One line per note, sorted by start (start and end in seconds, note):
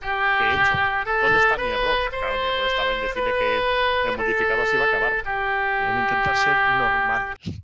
0.01 1.05 G4
1.05 1.57 A4
1.57 2.10 B4
2.11 3.15 C5
3.15 4.17 B4
4.17 5.22 A4
5.25 7.35 G4